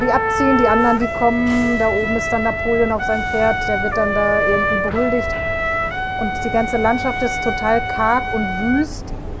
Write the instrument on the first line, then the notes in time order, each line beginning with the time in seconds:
trumpet
0.00 A4
1.00 E5
2.98 F#5
3.91 D5
4.94 E5
5.91 F#5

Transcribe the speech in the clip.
die abziehen, die anderen, die kommen. Da oben ist dann Napoleon auf seinem Pferd, der wird dann da irgendwie berüldigt. Und die ganze Landschaft ist total karg und wüst.